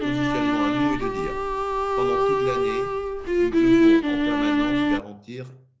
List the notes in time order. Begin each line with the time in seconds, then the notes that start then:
0.00 D4
0.99 G4
3.27 F4
3.52 E4
4.02 D4